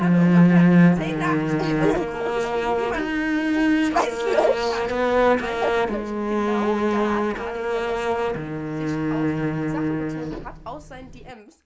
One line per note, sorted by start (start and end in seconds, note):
0.00 0.97 F3
0.97 1.95 D#3
1.95 2.94 A#3
2.94 3.92 D#4
3.92 4.89 A#3
4.89 5.38 B3
5.40 5.88 A#3
5.88 7.35 G#3
7.36 8.34 A#3
8.34 10.31 D#3